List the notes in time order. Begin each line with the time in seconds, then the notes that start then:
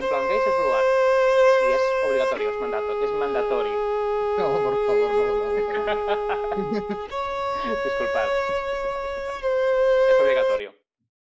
0.00 C5
2.37 G#4
7.10 C#5
9.42 C5